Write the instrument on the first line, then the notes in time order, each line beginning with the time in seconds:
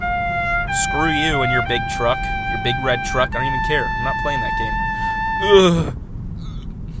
trumpet
0.00 F5
0.67 G5
1.32 F5
1.65 G5
3.31 A5